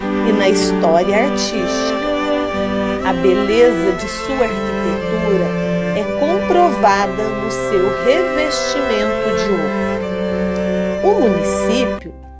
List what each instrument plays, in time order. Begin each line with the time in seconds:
0.00 cello G3, viola B3, violin D4 G4
0.47 cello F#3, viola A3
0.99 cello G3, viola B3, violin G4 D5
1.51 cello A3, viola C4
2.00 cello B3, viola D4
2.51 cello G3, viola B3
2.99 cello C4, viola C4, violin E5
3.48 cello B3, viola E4
3.96 cello A3, viola A4, violin C5
4.51 cello G3
5.00 cello F3, violin D5
5.99 cello G3, viola G4, violin B4
6.99 cello C3, violin C5 E5
7.97 cello C4
8.49 cello B3
9.00 cello A3, viola A4
9.50 cello G3
9.99 cello F#3, violin D5
10.97 cello G3, viola G4, violin B4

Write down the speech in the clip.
e na história artística. A beleza de sua arquitetura é comprovada no seu revestimento de ouro. O município